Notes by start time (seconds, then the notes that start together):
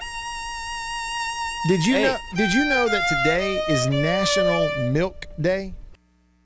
0.00 A#5
2.35 G5
2.85 F5
3.38 D#5
3.91 D5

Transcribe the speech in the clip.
Did you Hey. know did you know that today is National Milk Day?